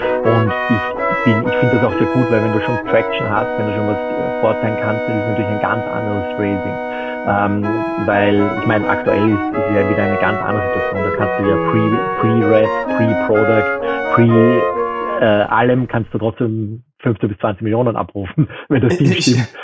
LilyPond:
<<
  \new Staff \with { instrumentName = "trumpet" } { \time 4/4 \tempo 4 = 126 b'8 cis''8 dis''4 e''4 fis''4 | gis''2 fis''8 e''8 fis''4~ | fis''1~ | fis''1 |
gis''4 fis''2 gis''8 fis''8 | e''2 dis''4 e''8 dis''8 | cis''2 fis''8 ais''8 gis''8 fis''8 | f''4 fis''4 dis''4 cis''4 | }
  \new Staff \with { instrumentName = "horn" } { \time 4/4 fis'4 b'4. ais'8 b'4~ | b'2 ais'4 b'4~ | b'1~ | b'1~ |
b'1 | cis''2 b'2~ | b'4 ais'8 b'8 cis''4 dis''4 | cis''2 c''4 ais'4 | }
  \new Staff \with { instrumentName = "trombone" } { \time 4/4 dis'8 e'8 fis'4 e'4 dis'4 | e'4. dis'8 e'4 dis'4~ | dis'1~ | dis'1 |
e'4 dis'8 e'8 fis'8 dis'8 e'8 fis'8 | gis'4 fis'2 e'8 fis'8 | gis'4 fis'4. f'8 dis'4 | gis'4 cis'8 dis'8 f'2 | }
  \new Staff \with { instrumentName = "tuba" } { \time 4/4 b2 cis'4 b4 | e'4 dis'4 cis'4 b4~ | b1~ | b1 |
e'4 b8 cis'8 dis'8 b8 e'8 dis'8 | cis'8 b8 ais8 fis8 b8 ais8 gis8 fis8 | e4 fis8 gis8 ais4 c'4 | cis'4 ais4 a4 ais4 | }
>>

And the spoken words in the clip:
Und ich bin, ich finde das auch sehr gut, weil wenn du schon Traction hast, wenn du schon was äh, vorzeigen kannst, dann ist es natürlich ein ganz anderes Raising. Ähm, weil ich meine, aktuell ist, ist ja wieder eine ganz andere Situation. Da kannst du ja Pre, Pre-Ref, Pre-Product, Pre äh, allem kannst du trotzdem 15 bis 20 Millionen abrufen, wenn das Team stimmt,